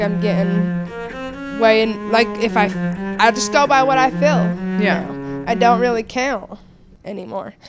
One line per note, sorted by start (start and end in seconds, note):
0.00 0.87 F3
0.87 1.10 A#3
1.12 1.33 C4
1.33 1.79 C#4
1.83 2.48 G#3
2.48 2.71 F#3
2.72 2.95 F3
2.95 3.18 G3
3.18 3.64 G#3
3.66 4.11 D#3
4.11 4.56 F3
4.56 5.02 F#3
5.03 5.46 C#3
5.46 5.92 F#3